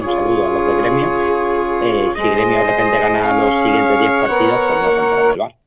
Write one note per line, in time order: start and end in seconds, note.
0.00 2.16 C#3
0.00 2.15 F4
0.00 2.14 G#4
0.00 2.14 C#5
2.14 3.22 G#3
2.14 4.27 G#4
2.14 3.24 C5
2.14 3.21 D#5
3.22 4.27 C#4
3.22 5.35 C#5
3.22 4.25 F5
4.25 4.80 B3
4.25 5.34 A#4
4.25 5.32 F#5
4.83 5.35 A#3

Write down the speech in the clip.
Un saludo a los de Gremio. Eh, si Gremio de repente gana los siguientes 10 partidos, pues no romperán el bar.